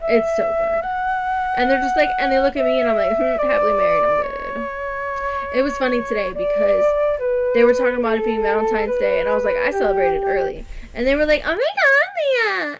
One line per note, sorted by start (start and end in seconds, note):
0.00 0.81 E5
0.81 2.50 F#5
2.55 3.38 E5
3.38 4.22 D5
4.22 6.33 C#5
6.34 7.18 D5
7.18 8.03 B4
8.03 8.86 A4
8.86 9.70 B4
9.70 10.55 G4